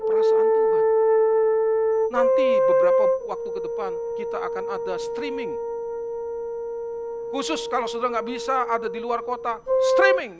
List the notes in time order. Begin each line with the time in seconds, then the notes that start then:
0.00 A4
2.12 C5
3.20 A#4
9.66 C5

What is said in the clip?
perasaan Tuhan? Nanti beberapa waktu ke depan kita akan ada streaming. Khusus kalau saudara nggak bisa ada di luar kota, streaming,